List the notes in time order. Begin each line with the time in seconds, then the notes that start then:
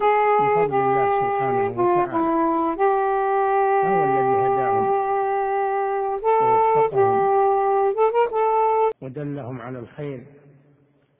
0.00 G#4
0.67 G4
1.72 F4
2.08 E4
2.76 G4
6.21 A4
6.90 G4
7.93 A4
8.11 A#4
8.30 A4